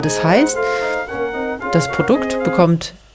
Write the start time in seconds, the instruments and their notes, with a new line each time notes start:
0.00 tuba G#3, trombone D#4, horn C5, trumpet G#5
0.30 trumpet F#5
0.53 tuba A3, trombone F4, trumpet F5
0.80 trombone D#4
1.07 tuba A#3, trombone C#4, horn A#4, trumpet F#5
1.33 tuba C4, trombone D#4
1.59 tuba C#4, trombone F4, horn G#4, trumpet F5
1.87 trombone F#4, horn A#4
2.13 tuba C4, trombone G#4, horn C5, trumpet D#5
2.39 trumpet F5